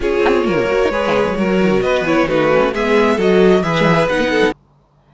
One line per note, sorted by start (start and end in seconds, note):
0.00 0.20 C#4
0.00 0.67 F4
0.00 0.46 G#4
0.00 1.81 C#5
0.20 0.42 C4
0.45 0.88 A#3
0.45 0.91 A#4
0.67 0.89 F#4
0.88 1.34 G#3
0.88 1.38 G#4
0.88 1.36 B4
1.36 1.81 F#3
1.36 2.05 F#4
1.36 1.83 A#4
1.81 2.27 B3
1.81 2.27 B4
1.81 2.04 D#5
2.05 2.27 E4
2.05 2.28 C#5
2.27 2.73 A3
2.27 2.50 D#4
2.27 2.73 F#4
2.27 2.73 B4
2.51 2.74 C#4
2.73 3.17 G#3
2.73 3.18 B3
2.73 3.15 G#4
2.73 3.20 E5
3.15 3.62 F#3
3.15 3.63 F#4
3.15 3.61 A4
3.15 3.62 D#5
3.62 4.08 E3
3.62 4.08 G#4
3.62 4.30 B4
3.62 4.08 E5
4.09 4.52 B3
4.09 4.52 D#4
4.09 4.52 F#5
4.30 4.52 A4